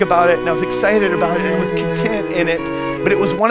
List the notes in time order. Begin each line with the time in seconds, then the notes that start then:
0.00 B2 D#4 F#4 B4
0.85 G#3 G#4
1.31 F#3
1.69 E3 E4
2.12 D#3
2.56 C#3 A#4 C#5
2.95 G#4 B4